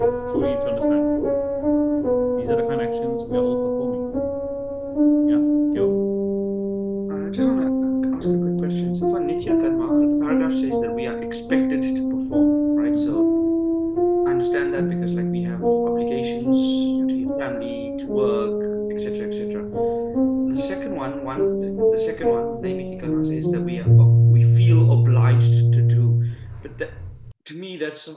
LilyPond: \new Staff \with { instrumentName = "tuba" } { \time 4/4 \tempo 4 = 73 b8 cis'8 d'8 cis'8 d'8 b8 ais4 | b4 cis'4 d'4 g4~ | g4 c'4 f4 f'8 e'8 | d'8 c'8 ais4 c'4 d'4 |
e'4 f'4 f4 ais4 | c'4 cis'4 gis2 | ais8 c'8 cis'4 g8 a8 ais8 fis8 | dis8 f8 ais,2. | }